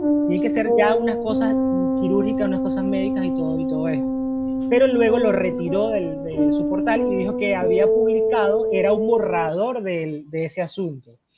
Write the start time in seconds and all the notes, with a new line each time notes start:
0.00 D4
0.65 A#3
1.28 C4
5.05 B3
5.66 C#4
6.35 D4
6.94 B3
7.60 A3